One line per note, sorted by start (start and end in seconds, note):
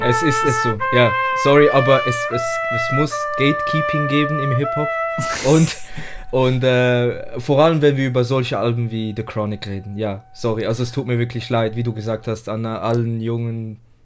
0.00 0.76 A4
0.79 1.53 C5
1.53 2.30 D5
2.31 3.08 E5
3.10 4.62 D5
4.62 5.38 E5
5.38 12.30 F#5